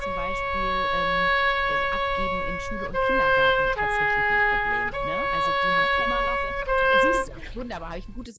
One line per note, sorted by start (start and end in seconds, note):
0.00 2.88 C#5
2.93 3.76 C5
3.76 4.91 G#4
4.92 6.65 C#5
6.66 7.24 C5